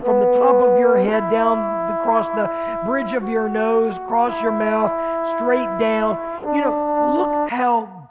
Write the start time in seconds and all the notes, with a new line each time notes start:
0.00 B3
1.08 E4
3.20 F#4
4.28 E4
6.43 D4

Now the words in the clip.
from the top of your head down across the bridge of your nose, across your mouth, straight down, you know, look how